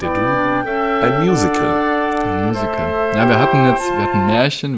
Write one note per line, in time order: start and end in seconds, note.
0.00 0.63 B3
0.00 0.32 E4
0.00 0.64 D5
0.00 1.25 G5
0.32 0.64 D4
0.63 1.26 C#4
0.63 3.16 A4
0.63 1.27 E5
1.25 2.53 D4
1.25 2.53 D5
1.25 2.51 F#5
2.53 3.16 A3
2.53 4.41 C5
2.53 3.17 E5
3.16 3.79 E4
3.16 3.79 G4
3.16 3.78 G5
3.78 4.41 F4
3.78 4.41 A5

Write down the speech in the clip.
der Duden ein Musical. Ein Musical. Ja, wir hatten jetzt, wir hatten Märchen,